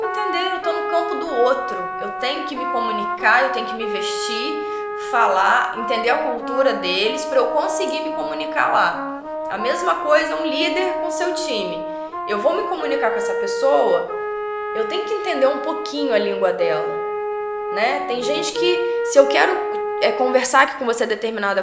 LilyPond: \new Staff \with { instrumentName = "trombone" } { \time 4/4 \tempo 4 = 94 fis'4 gis'4 fis'2 | f'4 fis'4 gis'2~ | gis'8 fis'8 f'8 dis'8 cis'4 dis'4~ | dis'2 cis'8 dis'8 f'4 |
dis'2. f'4 | ais'2 gis'2~ | gis'4 ais'4 gis'2 | fis'8 gis'8 ais'4 gis'2 | }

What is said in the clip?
me entender, eu estou no campo do outro. Eu tenho que me comunicar, eu tenho que me vestir, falar, entender a cultura deles para eu conseguir me comunicar lá. A mesma coisa um líder com seu time. Eu vou me comunicar com essa pessoa, eu tenho que entender um pouquinho a língua dela. Né? Tem gente que, se eu quero é, conversar aqui com você determinada